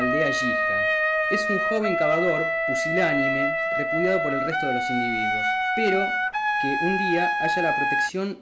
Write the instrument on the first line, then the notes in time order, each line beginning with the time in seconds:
trumpet
0.00 D#5
1.82 E5
4.51 F#5
6.33 G#5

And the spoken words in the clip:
aldea Yija. Es un joven cavador, pusilánime, repudiado por el resto de los individuos, pero que un día haya la protección